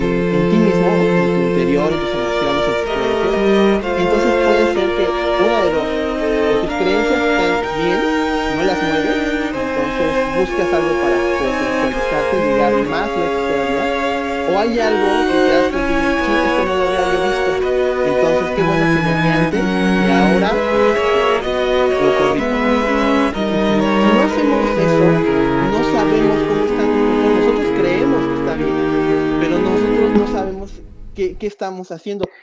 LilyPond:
<<
  \new Staff \with { instrumentName = "violin" } { \time 4/4 \tempo 4 = 63 c''2 d''4 dis''4 | f''4 d''4 dis''4 f''4 | g''2 gis''2~ | gis''4. f''2 fis''8~ |
fis''8 gis''4 fis''4 dis''4 gis''8~ | gis''8 fis''4 e''4 dis''4 e''8~ | e''8 dis''8 cis''8 b'4 ais'4 gis'8~ | gis'2 g'4 gis'4 | }
  \new Staff \with { instrumentName = "violin" } { \time 4/4 a'2 ais'2 | c''4 ais'4. a'8 ais'4~ | ais'2 c''4 cis''4~ | cis''8 c''4 cis''2 ais'8 |
c''8 cis''2 b'4.~ | b'8 ais'4 b'8 cis''8 dis''8 cis''8 b'8~ | b'8 ais'4. gis'4 g'4 | dis'4 e'4 dis'2 | }
  \new Staff \with { instrumentName = "viola" } { \time 4/4 f'2. g'4 | f'2 dis'4 d'4 | dis'2. f'4 | dis'8 gis'2. fis'8~ |
fis'8 e'4 fis'2 e'8 | dis'8 cis'4 gis'4 fis'4 b8 | cis'8 dis'4. e'4 dis'4 | b4 ais2 b4 | }
  \new Staff \with { instrumentName = "cello" } { \time 4/4 f2 ais4 a8 g8 | a4 ais4 c'4 ais4 | dis'4 d'4 c'4 ais4 | c'8 ais8 gis8 cis'2 dis'8~ |
dis'8 cis'8 b8 ais4 b4 e8~ | e8 fis4 gis8 ais8 b8 ais8 gis8~ | gis8 g4 gis8 e8 cis8 dis4 | gis4 cis4 dis4 gis,4 | }
>>